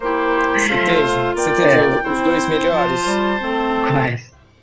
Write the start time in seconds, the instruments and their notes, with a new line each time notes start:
0.00 bassoon A#3, clarinet E4, oboe G4, flute C5
0.67 bassoon A3, clarinet F4, oboe C5, flute F5
1.34 bassoon A#3, oboe D5, flute G5
2.02 bassoon C4, clarinet E4, oboe C5
2.71 bassoon F3, clarinet F4, flute A5
3.05 bassoon G3
3.39 bassoon A3, clarinet C4